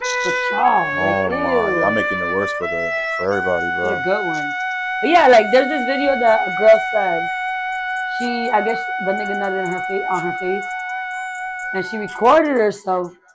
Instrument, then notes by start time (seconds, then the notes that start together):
trumpet
0.00 B4
0.63 C#5
1.30 D5
2.61 E5
3.30 F#5